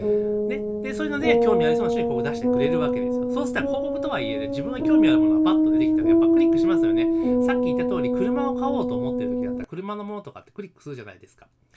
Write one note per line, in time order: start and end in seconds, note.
0.00 1.20 G#3
1.23 2.42 A#3
2.42 3.59 B3
3.59 4.79 C#4
4.80 6.00 D#4
6.03 7.23 E4
7.23 9.63 B3